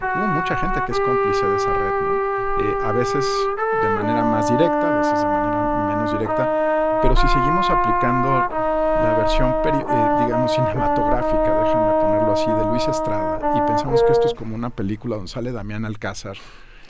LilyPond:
\new Staff \with { instrumentName = "trombone" } { \time 4/4 \tempo 4 = 134 fis'2 g'2~ | g'1 | a'4 d'2.~ | d'2 dis'2 |
f'2. dis'4~ | dis'2 d'4 dis'4 | d'4 dis'2.~ | dis'2 d'4 ais4 | }